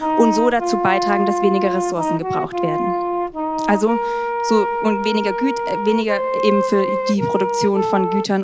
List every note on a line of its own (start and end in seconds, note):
0.00 0.53 D#4
0.56 1.94 F4
1.94 2.19 D#4
2.19 2.46 F#4
2.47 3.29 F4
3.31 3.84 D#4
3.84 6.05 A#4
6.07 7.16 C5
7.16 7.71 A#4
7.71 8.26 A4